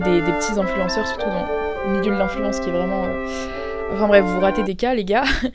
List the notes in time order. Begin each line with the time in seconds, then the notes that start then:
0.00 D4 A4 F5
0.55 C4 E4 C5 E5
0.87 A5
1.17 B3 D4 D5 G5
1.46 A3
1.75 G3 G4 C5
2.04 B4 F5
2.32 C4 C5 E5
3.52 C#4 A4
4.08 D4 F4 F5
4.40 B4 G5